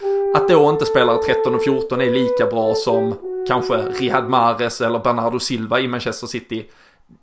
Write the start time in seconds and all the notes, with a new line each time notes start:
0.00 G4
0.64 A4
1.94 B4
2.59 A4
2.88 G4
3.22 F#4